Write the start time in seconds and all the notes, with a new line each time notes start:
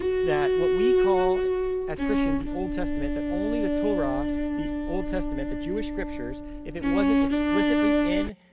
0.00 F#4
1.98 C#4
2.44 D4
6.81 C#4
7.30 D4